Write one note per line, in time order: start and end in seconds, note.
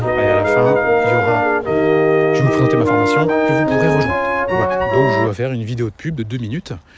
0.00 0.24 B3
0.00 1.22 D#4
0.00 0.42 F#4
0.00 0.43 D#5
0.24 0.41 A#3
0.41 0.82 G#3
0.41 0.84 B4
0.41 0.64 F5
0.65 0.74 F#5
0.74 1.64 F5
0.84 1.66 A#3
0.84 1.02 A#4
1.02 1.22 B4
1.24 1.63 D4
1.24 1.42 A#4
1.42 1.62 G#4
1.63 2.44 D#3
1.63 2.44 A#3
1.63 2.44 G4
1.63 2.86 D#5
2.44 2.85 D#4
2.44 2.85 G4
2.44 3.66 A#4
2.85 3.25 D4
2.85 3.25 F4
2.85 3.27 F5
3.25 3.65 D#4
3.25 4.08 D#4
3.25 3.68 G5
3.65 4.05 C4
3.65 4.07 G#4
3.65 4.47 G#5
4.05 4.46 C#4
4.05 4.48 F4
4.05 5.27 C#5
4.47 4.90 F#3
4.47 4.90 F#4
4.47 4.68 A#5
4.69 4.79 G#5
4.79 5.27 A#5
4.90 5.27 G3
4.90 5.27 E4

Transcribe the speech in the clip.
Et à la fin, il y aura, je vais vous présenter ma formation que vous pourrez rejoindre. Voilà, donc je vais faire une vidéo de pub de deux minutes